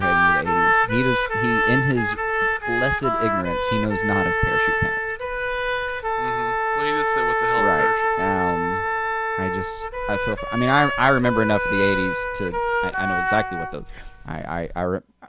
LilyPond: \new Staff \with { instrumentName = "oboe" } { \time 4/4 \tempo 4 = 139 g'4 a'4 b'4 a'4~ | a'8 gis'8 a'4 gis'4 e'4 | b'4 a'2. | b'2 a'2~ |
a'1~ | a'2. b'4 | cis''2 b'2~ | b'4 ais'4 fis'2 | }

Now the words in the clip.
heading to the eighties. He does. He, in his blessed ignorance, he knows not of parachute pants. Mm-hmm. Well, he did say what the hell right. parachute. was, Um, so. I just, I feel. For, I mean, I I remember enough of the eighties to. I, I know exactly what those are. I I I, re,